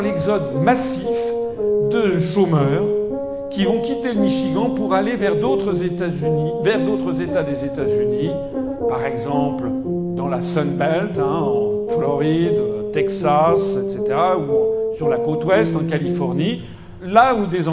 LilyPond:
\new Staff \with { instrumentName = "tuba" } { \time 4/4 \tempo 4 = 116 cis'4 c'4 ais4 gis4 | fis4 gis4 cis'4 ais4 | c'2 gis8 g8 f4 | ais4 c'4 cis'4 gis4 |
cis'8 c'16 cis'16 ais4 c'4 f4~ | f4. g8 gis4 ais4 | gis4 g8 f8 g4 gis4 | a4 ais4 e4 f4 | }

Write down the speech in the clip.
l'exode massif de chômeurs qui vont quitter le Michigan pour aller vers d'autres États-Unis, vers d'autres États des États-Unis, par exemple dans la Sun Belt, hein, en Floride, Texas, etc., sur la côte ouest, en Californie, là où